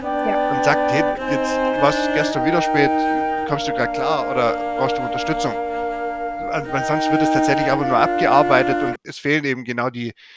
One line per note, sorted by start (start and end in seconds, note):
0.00 1.15 B3
0.00 1.17 D4
0.00 1.17 D5
0.00 1.19 G5
1.17 1.75 C4
1.17 3.48 D#4
1.17 2.32 C5
1.17 2.34 G#5
1.75 2.32 D4
2.32 3.47 D#4
2.32 8.95 A#4
2.32 3.47 G5
3.47 6.64 A#3
3.47 6.64 D4
3.47 6.65 F5
6.64 7.80 D#4
6.64 7.79 D#4
6.64 7.79 G5
7.79 8.94 D4
7.79 8.96 F4
7.79 8.95 F5